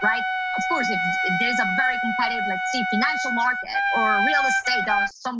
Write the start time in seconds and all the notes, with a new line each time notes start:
0.00 F#5
3.73 G5
4.64 F#5
4.87 G5